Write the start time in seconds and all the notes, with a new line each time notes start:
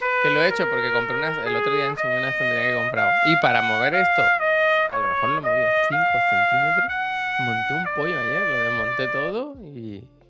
0.00 B4
0.49 A#4
1.45 G#4
1.96 D#5
2.95 F5
3.42 F#5
3.92 F5
4.39 D#5
4.91 C#5
5.43 D#5
5.91 F5
6.88 F#5
7.85 D5